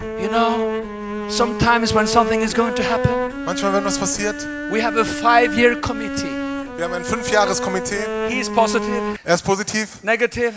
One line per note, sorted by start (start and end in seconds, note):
0.00 0.83 A3
0.83 1.66 G#3
1.67 2.50 A3
2.52 3.30 B3
3.30 4.14 C#4
4.17 5.83 D4
5.83 6.66 C#4
6.66 7.91 B3
7.93 8.32 A3
8.32 9.15 G#3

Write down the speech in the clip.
You know, sometimes when something is going to happen, Manchmal, wenn was passiert, we have a five-year committee. Wir haben ein Fünfjahres-Komitee. He's positive, Er ist positiv, negative.